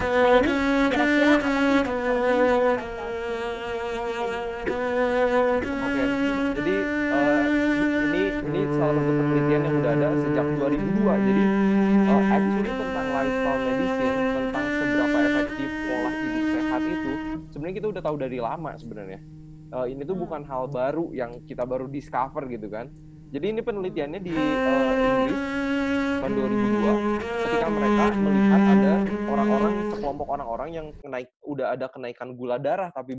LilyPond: \new Staff \with { instrumentName = "cello" } { \time 4/4 \tempo 4 = 64 b8 cis'8 d'8 cis'8 b4 ais4~ | ais4 b4 cis'4 d'4~ | d'4 d2~ d8 g8~ | g4. c'2 d'8~ |
d'8 dis'2 dis4.~ | dis1~ | dis2 c'4 cis'4 | gis4 ais8 gis8 g4 gis4 | }